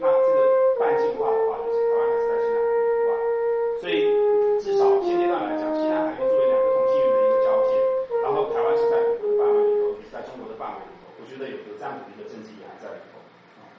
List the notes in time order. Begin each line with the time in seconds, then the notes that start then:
0.00 C5
0.76 A#4
1.16 A4
1.55 A#4
3.86 G#4
4.64 G4
5.01 F4
5.37 D#4
6.17 C5
8.10 A#4
8.25 G#4
8.46 A#4
9.19 G#4